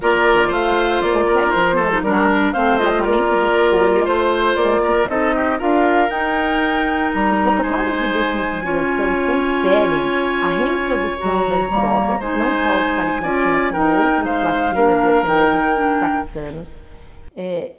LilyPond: <<
  \new Staff \with { instrumentName = "flute" } { \time 4/4 \tempo 4 = 118 d''4 f''4 d''4 c''4 | ais'4 f''8 dis''8 d''2 | c''4 d''4 dis''4 f''4 | g''2 ais''4 gis''4~ |
gis''1~ | gis''2 ais''2 | gis''2. g''4 | f''2 g''2 | }
  \new Staff \with { instrumentName = "oboe" } { \time 4/4 ais'4 c''4. ais'4 a'8 | ais'4 c''4 ais'2 | c''4. ais'8 a'8 g'8 ais'4~ | ais'2. c''4~ |
c''4 cis''2.~ | cis''1 | c''2 d''4 ais'4 | c''4 ais'2. | }
  \new Staff \with { instrumentName = "clarinet" } { \time 4/4 f'2.~ f'8. dis'16 | d'4 c'8 f'2~ f'8~ | f'2 dis'4 f'4 | dis'1~ |
dis'4 f'2.~ | f'2 fis'4 ais4 | dis'2 f'4 dis'4~ | dis'4 d'4 dis'4 d'4 | }
  \new Staff \with { instrumentName = "bassoon" } { \time 4/4 ais4 a4 ais4 f4 | g4 a4 ais2 | a4 ais4 c'4 d'4 | dis'2 g4 gis4~ |
gis4 cis'2.~ | cis'2 fis4 g4 | gis2 cis'4 dis'4 | gis4 ais4 dis2 | }
>>